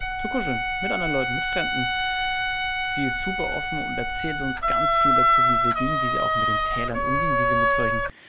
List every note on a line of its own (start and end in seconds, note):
0.00 4.60 F#5
4.62 5.74 E5
5.74 6.90 D#5
6.93 8.08 C#5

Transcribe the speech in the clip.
zu kuscheln mit anderen Leuten, mit Fremden sie ist super offen und erzählt uns ganz viel dazu, wie ihr ging, wie sie auch mit den Tälern umging, wie sie mit solchen,